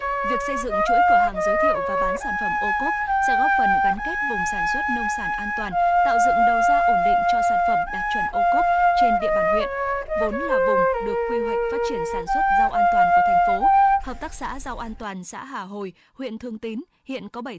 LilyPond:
\new Staff \with { instrumentName = "flute" } { \time 4/4 \tempo 4 = 137 cis''4. dis''8 f''4 dis''4 | cis''4 gis''2 g''4~ | g''4 gis''2.~ | gis''4 f''2.~ |
f''2 gis''4 f''4~ | f''4 dis''4 cis''4 dis''8 cis''8 | c''4 ais'2. | g''4 f''2 g''4 | }